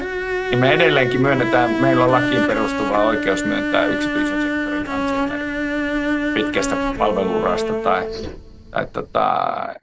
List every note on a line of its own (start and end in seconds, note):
0.00 1.25 F#4
1.25 2.09 E4
2.09 2.51 D4
2.52 2.94 C#4
2.95 4.85 D4
4.86 5.28 C#4
5.28 6.53 D4
6.53 6.95 C#4
6.96 8.23 A3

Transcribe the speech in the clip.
Niin me edelleenkin myönnetään, meillä on lakiin perustuva oikeus myöntää yksityisen sektorin ansiomerkki pitkästä palveluurasta tai, tai tota,